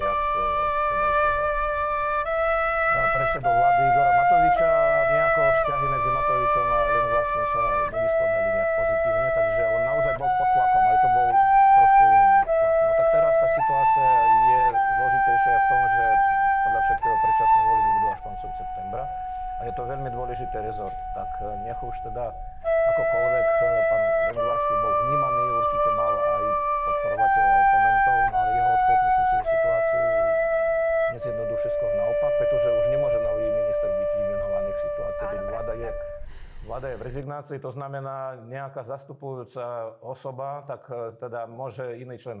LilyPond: \new Staff \with { instrumentName = "flute" } { \time 4/4 \tempo 4 = 53 d''2 e''4 f''4 | e''4 d''2 e''4~ | e''4 fis''4 g''4 e''4 | a''4 g''2 a''4 |
fis''1 | e''4. d''2~ d''8 | g''4 fis''4 e''4. d''8~ | d''1 | }